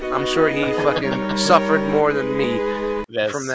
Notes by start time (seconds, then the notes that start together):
0.00 B3 D#4 F#4 D#5
0.51 G#4
1.01 G3 A#4 C#5
2.04 G#3 G#4 B4